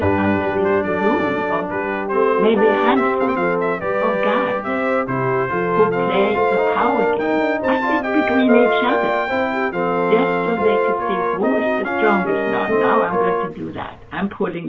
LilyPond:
<<
  \new Staff \with { instrumentName = "trumpet" } { \time 4/4 \tempo 4 = 142 b'4. c''8 d''2 | b'4 c''4 d''4 e''8 f''16 g''16 | f''8 e''8 d''2 e''4 | c''2 f''2~ |
f''4 g''4 a''4 g''4 | f''4 g''2 f''4~ | f''2 cis''4 dis''4 | f''4 dis''2 cis''4 | }
  \new Staff \with { instrumentName = "horn" } { \time 4/4 g'2 a'2 | g'4. fis'8 g'2 | a'4 b'2 c''4 | g'4 a'4. ais'8 c''4 |
ais'2 c''8 d''8 dis''4~ | dis''4 d''4 c''8 g'8 a'4~ | a'4 c''4 ais'4 gis'8 fis'8 | f'4 ais'4 c''4 ais'4 | }
  \new Staff \with { instrumentName = "trombone" } { \time 4/4 d'1~ | d'4 c'4 d'4 c'4~ | c'4 g'2. | e'4 f'4 c'4 f'8 dis'8 |
d'4 dis'4. f'8 g'4 | c'8 f'4. e'4 c'4~ | c'4 f'2 dis'4 | cis'2 c'4 f'4 | }
  \new Staff \with { instrumentName = "tuba" } { \time 4/4 g,4 g4 fis2 | g4 a4 b4 c'4 | f4 g2 c'4 | c4 f4. g8 a4 |
ais4 dis'8 d'8 c'4. ais8 | a4 ais4 c'4 f4~ | f4 a4 ais4 c'4 | cis'4 g4 a4 ais4 | }
>>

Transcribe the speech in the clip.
of under the rule of maybe a handful of guys who play the power game, I think between each other, just so they can see who is the strongest now. Now I'm going to do that. I'm pulling